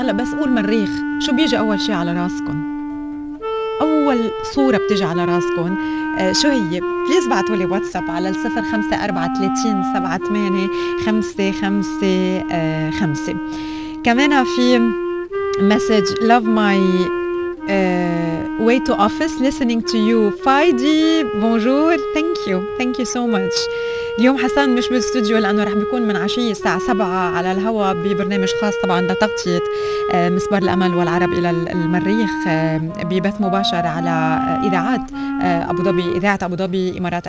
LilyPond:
\new Staff \with { instrumentName = "clarinet" } { \time 4/4 \tempo 4 = 53 d'2. a'4 | g'8 f'8 dis'4 f'4 dis'4 | c'4 f'4 dis'2~ | dis'8 f'4 g'4 f'4 dis'8~ |
dis'4. f'8 fis'8 gis'4.~ | gis'8 ais'4 gis'2 fis'8~ | fis'8 gis'8 ais'4 gis'4 f'4 | dis'4 gis8 ais8 c'4 cis'8 f'8 | }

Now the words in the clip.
هلا بس قول مريخ شو بيجي أول شيء على راسكم أول صورة بتجي على راسكم آه شو هي؟ please بعتوا لي واتساب على الصفر خمسة أربعة ثلاثين سبعة ثمانية خمسة خمسة آه خمسة. كمان في message love my way to office listening to you. فايدي bonjour thank you thank you so much اليوم حسان مش بالاستوديو لأنه رح بيكون من عشية الساعة 7 على الهواء ببرنامج خاص طبعا لتغطيه آه، مسبار الأمل والعرب إلى المريخ آه، ببث مباشر على آه، إذاعات أبو ظبي إذاعة أبو ظبي إمارات